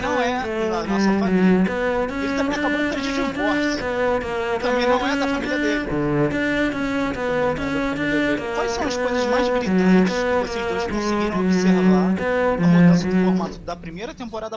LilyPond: \new Staff \with { instrumentName = "cello" } { \time 4/4 \tempo 4 = 143 b4 a4 g4 fis4 | b4 cis'4 d'4 cis'4 | d'4 b4 ais4 b4 | cis'4 d'4 d4 d'4 |
cis'4 b4 cis'4 d'4 | ais4 b2 fis4 | b4 ais4 gis4 fis4~ | fis4 b4 f4 fis4 | }